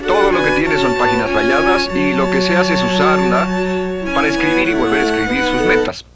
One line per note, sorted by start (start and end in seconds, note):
0.00 0.62 D4
0.00 1.24 F#4
0.00 0.32 A4
0.00 0.31 F#5
0.31 0.63 B4
0.31 0.62 G#5
0.64 0.96 C#4
0.64 5.26 C#5
0.64 1.26 A5
0.97 1.26 B3
1.24 1.87 C#4
1.24 1.86 F4
1.24 1.88 G#5
1.88 4.05 F#3
1.88 4.01 F#4
1.88 4.05 A5
4.01 4.35 C#4
4.01 5.25 E4
4.01 4.64 G#5
4.35 4.66 B3
4.64 5.26 A3
4.64 5.88 F#5
5.26 5.88 B3
5.26 5.88 D#4
5.26 5.57 B4
5.58 5.88 A4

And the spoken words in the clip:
Todo lo que tiene son páginas rayadas y lo que se hace es usarla para escribir y volver a escribir sus metas.